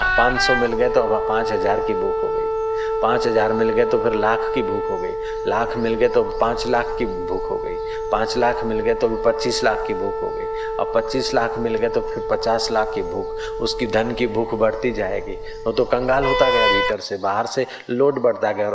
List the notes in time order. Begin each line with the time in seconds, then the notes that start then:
0.00 F#4
0.34 G4
0.69 A4
16.21 B4